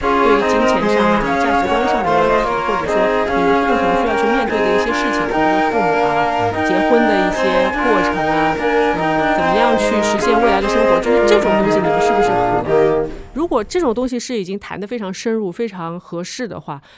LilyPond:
<<
  \new Staff \with { instrumentName = "flute" } { \time 4/4 \tempo 4 = 147 cis''4 dis''2 f''4 | fis''4 f''8 dis''8 cis''4 dis''4 | f''2 g''4 gis''4~ | gis''4 g''4 f''2 |
g''2 gis''2 | g''4 gis''4 g''2 | dis''4 f''4 dis''4 d''4 | dis''4 f''2 dis''4 | }
  \new Staff \with { instrumentName = "violin" } { \time 4/4 gis'4. ais'8 c''4 cis''4~ | cis''4 c''4 ais'4 gis'4~ | gis'2 ais'4 gis'4 | ais'1~ |
ais'2 c''4 ais'4~ | ais'2. c''4~ | c''8 ais'8 gis'8 ais'8 c''4 f'4 | ais'8 gis'16 g'16 gis'2 g'4 | }
  \new Staff \with { instrumentName = "trombone" } { \time 4/4 f'4 dis'4 gis'2 | cis'8 dis'8 f'2 dis'4 | cis'2. dis'4 | f'4 dis'4 d'2 |
dis'2. f'4 | dis'4 ais4 dis'2~ | dis'4 f'8 g'8 gis'4 ais'4 | dis'2 d'4 ais4 | }
  \new Staff \with { instrumentName = "cello" } { \time 4/4 cis'4 c'4 gis4 cis'4 | ais4 a4 ais4 c'4 | cis'4 c'4 ais4 c'4 | d'4 dis'4 ais2 |
dis'4 d'4 c'4 d'4 | dis'4 d'4 dis'8 d'8 c'8 ais8 | gis4 cis'4 c'4 ais8 gis8 | g8 dis8 ais4 ais,4 dis4 | }
>>